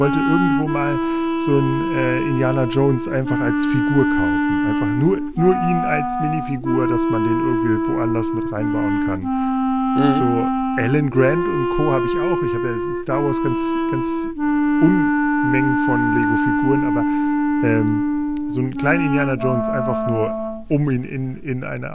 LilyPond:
\new Staff \with { instrumentName = "clarinet" } { \time 4/4 \tempo 4 = 93 cis'4 e'2.~ | e'4 d'2.~ | d'16 b2 e'4.~ e'16~ | e'4~ e'16 d'4 c'4.~ c'16~ |
c'4~ c'16 f'2~ f'8.~ | f'16 e'2 d'4.~ d'16~ | d'1~ | d'4 cis'4 a2 | }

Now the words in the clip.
wollte irgendwo mal so ein äh, Indiana Jones einfach als Figur kaufen. Einfach nur, nur ihn als Minifigur, dass man den irgendwie woanders mit reinbauen kann. Mhm. So Alan Grant und Co. habe ich auch. Ich habe ja Star Wars ganz, ganz Unmengen von Lego-Figuren, aber ähm, so einen kleinen Indiana Jones einfach nur, um ihn in, in eine